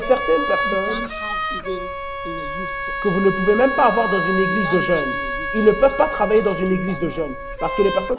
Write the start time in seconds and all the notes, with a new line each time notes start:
0.00 C#5
1.09 D#5
1.63 C#5
7.57 C5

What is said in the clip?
certaines personnes have even in a youth church. que vous ne pouvez même pas avoir dans une église de jeunes. Ils ne peuvent pas travailler dans une église de jeunes parce que les personnes